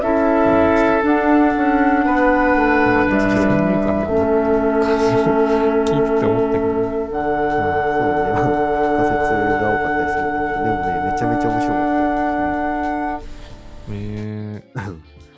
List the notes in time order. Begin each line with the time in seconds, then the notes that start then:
0.00 C#4 E4 A4 E5
1.00 D4 F#5
1.56 C#4
2.05 B3 B4
2.55 A3
3.06 G3 E5
4.06 A3 C#4 A4
7.10 D3 D4 F#5
11.18 D4